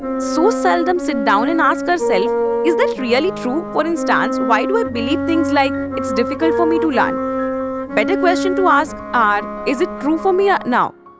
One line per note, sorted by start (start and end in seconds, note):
0.00 0.94 C4
0.94 1.92 C#4
1.98 2.95 A#3
2.95 3.93 G#3
3.93 4.91 C4
4.91 5.89 C#4
5.89 6.38 C4
6.39 6.89 A#3
6.90 7.87 C4
7.87 8.85 C#4
8.86 10.79 G#3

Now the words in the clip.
so seldom sit down and ask ourselves, is that really true? For instance, why do I believe things like it's difficult for me to learn? Better question to ask are, is it true for me now?